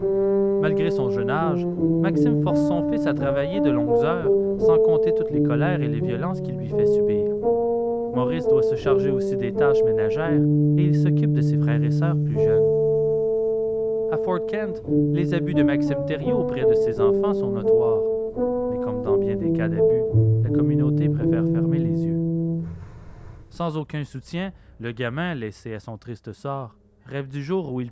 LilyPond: \new Staff \with { instrumentName = "tuba" } { \time 4/4 \tempo 4 = 85 g2 f8 e8 d8 d'8~ | d'8 cis'8 d'8 ais8 g8 a4 d8~ | d8 fis4 gis4 ais4 b8 | a8 g4 a4 d4.~ |
d4. a2~ a8~ | a4 d4 d'8 cis'8 b8 a8 | g4 a4 b4 g8 e8 | a8 a,8 d4 e2 | }